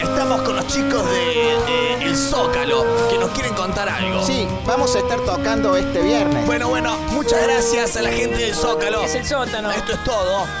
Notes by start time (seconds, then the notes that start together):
0.00 C4
0.68 C#4
1.00 B3
1.34 A#3
1.65 B3
1.98 C#4
2.33 B3
2.66 A#3
3.28 G#3
3.97 F#3
4.63 B3
5.30 C#4
5.96 D4
6.61 D#4
7.23 A#3
7.94 A#2
8.54 D#3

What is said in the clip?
Estamos con los chicos de eh, El Zócalo que nos quieren contar algo. Sí, vamos a estar tocando este viernes. Bueno, bueno, muchas gracias a la gente del Zócalo. Es el sótano. Esto es todo.